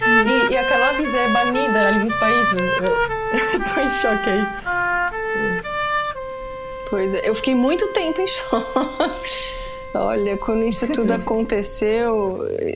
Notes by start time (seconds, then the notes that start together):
0.00 A4
0.24 A#4
0.51 C5
1.03 C#5
1.53 A4
2.08 D5
2.56 C5
2.83 A#4
3.08 A4
3.59 G4
4.64 F4
5.11 A4
5.63 D5
6.14 C5